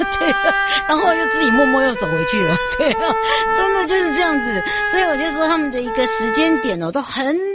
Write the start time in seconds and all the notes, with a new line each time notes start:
0.00 G4
0.97 A4
1.94 B4
2.92 A4
3.88 G#4
5.85 A4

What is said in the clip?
对，然后又自己默默又走回去了， 对，真的就是这样子，所以我就说他们的一个时间点哦都很